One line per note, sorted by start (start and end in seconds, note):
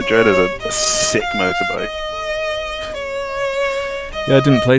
0.00 0.58 C#5
0.60 1.18 D#5
1.20 1.77 F5
1.77 2.94 D#5
2.94 4.11 C#5
4.12 4.70 D#5